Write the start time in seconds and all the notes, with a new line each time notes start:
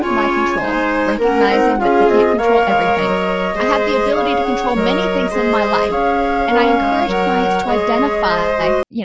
0.00 C#3 F4 C#5 G#5
0.58 G#3 D#4 C5
1.18 A#3 C#4 A#4 F#5
1.49 C4 D#4
1.77 C#4 F4 G#4 F5
2.07 C4 D#5
2.37 A#3 A#4 C#5 F5
2.66 G#3
2.97 F#3 D#5
3.54 G#3 G#4 C5
4.11 C#3 C#5 F5
4.43 F#5
4.73 F#3 A#4 D#5
5.30 G#3 G#4 C5
5.90 C#4 C#5 F5
6.49 A#3 C#4
6.80 G#3
7.07 F#3 A#4 F#5
7.66 G#3 G#4 D#5
8.30 C5
8.57 F#4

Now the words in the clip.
of my control, recognizing that they can't control everything, I have the ability to control many things in my life. And I encourage clients to identify, you